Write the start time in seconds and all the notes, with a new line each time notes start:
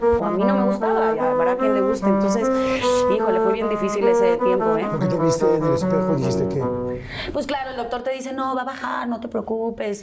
0.00 A#3
0.20 G#3
0.38 G3
0.79 A3
1.17 B3
1.57 C4
2.01 G3
2.39 C4
2.80 B3
3.17 A3
3.60 G#3
4.00 A#3
4.38 B3
4.59 A3
4.80 G#3
4.99 F#3
5.17 E3
5.39 D#3
5.59 E3
5.80 F#3
6.19 F#2
6.58 B2